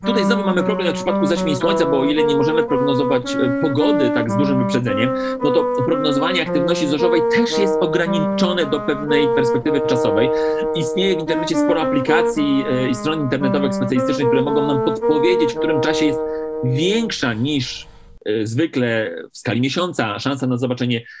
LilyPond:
\new Staff \with { instrumentName = "bassoon" } { \time 4/4 \tempo 4 = 112 g4 fis4 g8 fis8 e4 | ais4 b4 cis'4 d'4 | g4 c'4 b4 c'4 | f4 ais4 dis4 g4 |
gis4 ais4 dis2~ | dis4 dis'8 d'8 c'8 ais8 gis4~ | gis4 g4 c'8 ais8 a4 | ais4 dis2. | }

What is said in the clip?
Tutaj znowu mamy problem jak w przypadku zaćmień słońca, bo o ile nie możemy prognozować y, pogody tak z dużym wyprzedzeniem, no to prognozowanie aktywności zorzowej też jest ograniczone do pewnej perspektywy czasowej. Istnieje w internecie sporo aplikacji i stron stron internetowych specjalistycznych, które mogą nam podpowiedzieć, w którym czasie jest większa niż e, zwykle w skali miesiąca szansa na zobaczenie